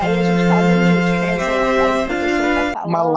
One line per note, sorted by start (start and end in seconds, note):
0.00 1.39 F3
0.00 1.36 A4
0.00 2.40 C5
0.00 1.38 F5
1.36 2.08 C4
1.36 2.05 G4
1.36 2.07 E5
2.08 2.74 D4
2.08 2.74 F4
2.08 2.74 F5
2.41 2.74 B4